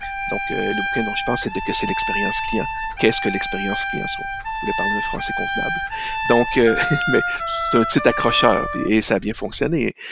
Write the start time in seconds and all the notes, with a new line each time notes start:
0.00 G5
1.46 A5
2.96 G5
4.44 A5
5.18 G5
5.90 A5
6.65 F5
7.39 E5
7.97 D5